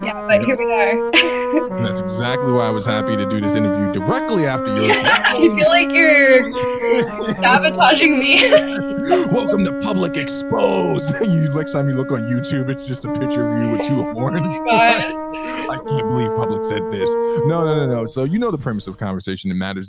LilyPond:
\new Staff \with { instrumentName = "bassoon" } { \time 4/4 \tempo 4 = 106 gis4 ais4 b4 fis4 | b4 c'4 d'4 dis'4 | c'4 gis4 cis'4. b8 | ais8 gis8 fis4 cis'2~ |
cis'1~ | cis'2. d'4~ | d'4 dis'2. | a2 ais4 dis4 | }